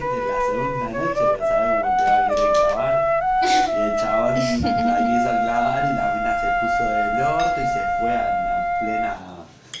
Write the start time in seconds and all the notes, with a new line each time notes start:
0.00 B4
0.92 C#5
1.13 D5
1.39 E5
1.83 F#5
2.28 D5
2.76 E5
3.20 F#5
3.66 E5
4.62 F5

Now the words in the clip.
esta es la segunda noche, pues sabes cómo te va a querer clavar. Y el chabón la quiso clavar y la mina se puso del orto y se fue a la plena